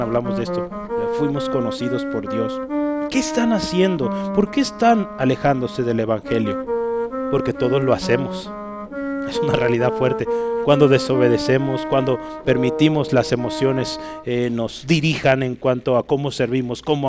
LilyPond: \new Staff \with { instrumentName = "bassoon" } { \time 4/4 \tempo 4 = 135 gis8 g8 f8 gis8 ais4 c'4 | cis'4 c'4 d'4 dis'4~ | dis'4 g4 gis2~ | gis2 cis'8 c'8 ais4 |
c'4 cis'4 fis4 gis4 | cis'4 ais4 a4 ais4 | c'4 d'4 dis'2 | dis2 dis'2 | }